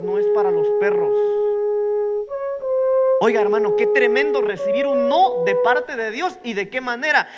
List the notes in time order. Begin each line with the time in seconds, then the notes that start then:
0.00 G#4
2.27 C#5
2.60 C5
3.23 G#4
4.56 C#5
5.22 B4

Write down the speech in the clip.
no es para los perros. Oiga, hermano, qué tremendo recibir un no de parte de Dios y de qué manera.